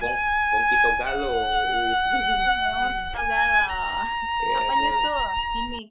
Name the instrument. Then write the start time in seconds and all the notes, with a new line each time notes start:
violin
0.00 G#5
1.05 F#5
3.16 G#5
3.69 A#5